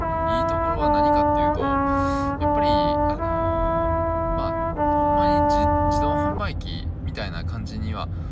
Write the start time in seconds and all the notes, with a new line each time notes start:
0.00 E4
0.78 D4
1.59 C#4
2.39 D4
3.17 E4
4.76 D4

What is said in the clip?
いいところは何かっていうとやっぱりあのー、まあほんまに自動販売機みたいな感じには